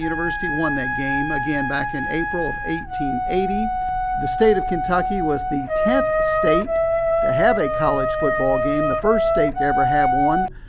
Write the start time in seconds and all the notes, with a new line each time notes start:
0.00 G#5
2.84 F#5
5.68 D#5
6.65 E5
7.58 D#5
9.02 E5
9.53 F#5